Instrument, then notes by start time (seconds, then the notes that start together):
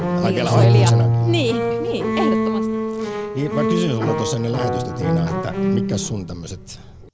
double bass
0.00 F3
0.47 A#2
1.49 A#3
2.02 A3
3.03 G#3
3.50 A3
4.04 D#3
4.56 B2
5.02 E3
5.30 F#3
5.52 G3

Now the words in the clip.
Ai vielä aikuisenakin. Niin, niin, ehdottomasti. Niin mä kysyin sulta tuossa ennen lähetystä Tiina, että mikä sun tämmöiset